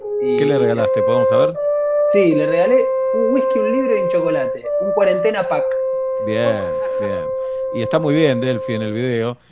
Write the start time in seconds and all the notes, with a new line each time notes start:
0.00 G#4
0.76 C5
1.55 D5
2.30 C5
4.63 D5
5.37 C5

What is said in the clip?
Y, ¿Qué le regalaste? ¿Podemos saber? Sí, le regalé un whisky, un libro y un chocolate, un cuarentena pack. Bien, bien. Y está muy bien Delphi en el video.